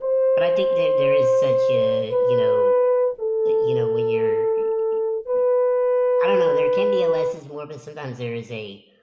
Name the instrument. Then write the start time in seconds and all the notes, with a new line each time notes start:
horn
0.00 C5
2.09 B4
3.18 A4
5.25 B4